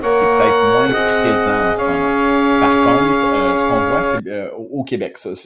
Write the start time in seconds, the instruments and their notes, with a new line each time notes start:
0.00 double bass A#3, horn A#4, saxophone C#5, oboe F#5
0.87 double bass C4, horn G#4, saxophone D#5
1.77 double bass C#4, saxophone C#5, oboe F5